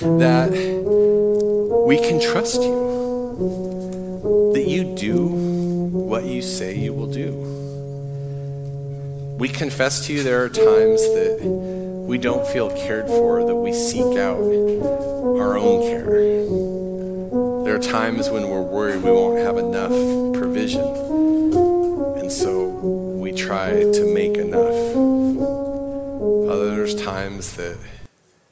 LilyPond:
\new Staff \with { instrumentName = "tuba" } { \time 4/4 \tempo 4 = 71 e8 fis8 gis4 ais4 b4 | fis4 gis8 fis8 f4 fis4 | cis1~ | cis8 a4 fis4 cis'4 ais8~ |
ais8 b8 gis8 cis'8 b8 ais8 gis8 fis8~ | fis8 b4 cis'4 ais4 b8~ | b8 cis'8 dis'8 f'8 cis'8 fis'8 fis4 | gis4 ais8 c'8 cis'4 gis4 | }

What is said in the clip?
that we can trust you, that you do what you say you will do. We confess to you there are times that we don't feel cared for, that we seek out our own care. There are times when we're worried we won't have enough provision. And so we try to make enough. Father, there's times that